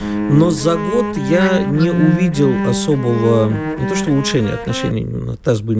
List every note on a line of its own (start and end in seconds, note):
0.00 0.57 G#2
0.59 1.15 G#3
1.15 1.73 G3
1.74 2.32 F3
2.33 2.91 G3
2.93 3.50 G#3
3.50 3.77 D#3
3.77 4.06 G3
4.09 4.38 G#3
4.38 4.67 A#3
4.67 4.91 C4